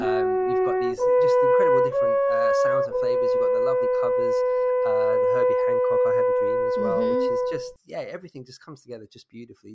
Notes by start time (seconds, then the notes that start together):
0.00 F#4
0.98 B4
1.91 C#5
2.90 B4